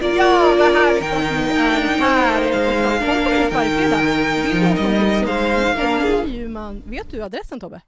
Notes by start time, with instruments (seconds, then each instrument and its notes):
0.00 cello A#3, viola F4, violin A#4 D5
1.00 cello D#3, viola D#4, violin G5
1.51 cello D#4
1.72 cello D4
1.99 cello C4, violin C5
2.24 cello A#3
2.51 cello G#3, violin F5
2.99 cello A#3, viola D4, violin A#4
3.50 cello D#3, viola D#4, violin G5
4.51 cello F3
4.75 cello G3, violin D#5
5.24 cello G#3, violin C5 F5
5.72 cello A#3, viola D4, violin A#4
6.01 violin G#4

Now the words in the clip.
Ja, vad härligt att ni är här. Schlagerkoll kommer ut varje fredag. Vill du oss någonting så mejlar ju man, vet du adressen Tobbe?